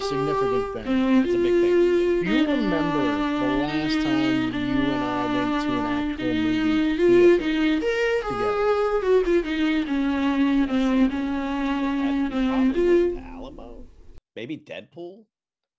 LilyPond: \new Staff \with { instrumentName = "viola" } { \time 4/4 \tempo 4 = 146 g'2 c'4 f'4~ | f'4. dis'8 d'2~ | d'4 dis'2 d'4~ | d'2. dis'4~ |
dis'4 f'4 dis'4 ais'4 | gis'2 fis'8 f'8 dis'4 | cis'2 c'4 cis'4~ | cis'2 c'4 f'4 | }